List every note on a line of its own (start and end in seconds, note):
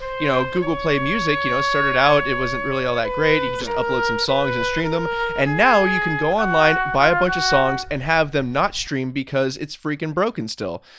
0.00 0.60 C5
0.60 3.02 C#5
3.02 3.63 B4
3.66 4.26 A#4
4.28 4.83 B4
4.83 5.44 A#4
5.44 6.35 G#4
6.37 6.98 F#4
6.98 7.26 F4
7.26 7.87 F#4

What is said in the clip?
you know, Google Play Music, you know, it started out it wasn't really all that great. You could just upload some songs and stream them. And now you can go online, buy a bunch of songs and have them not stream because it's freaking broken still.